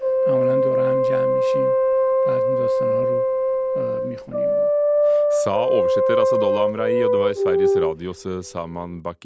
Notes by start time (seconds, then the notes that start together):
0.00 C5
4.31 D5
5.52 C5
6.75 B4
7.35 G4